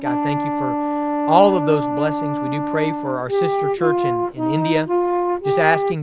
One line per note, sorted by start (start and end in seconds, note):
0.00 3.21 D4
3.27 3.76 G4
3.76 4.30 F4
4.34 4.85 D#4
4.85 5.38 F4
5.40 5.93 G4